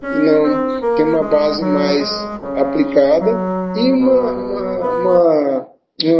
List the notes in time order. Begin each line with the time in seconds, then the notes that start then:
0.01 C#4
0.42 C4
0.81 A#3
1.19 G#3
1.60 F#3
1.98 G#3
2.41 C#3
3.19 F#3
3.98 B2
4.80 B3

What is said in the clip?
e não tem uma base mais aplicada, e uma, uma, uma,